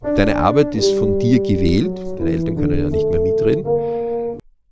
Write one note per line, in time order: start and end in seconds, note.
0.03 0.76 D4
0.77 1.82 G3
1.82 2.18 F#3
2.19 2.55 E3
2.55 2.90 D3
2.90 3.64 A3
3.65 4.38 A#3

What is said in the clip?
deine Arbeit ist von dir gewählt, deine Eltern können ja nicht mehr mitreden,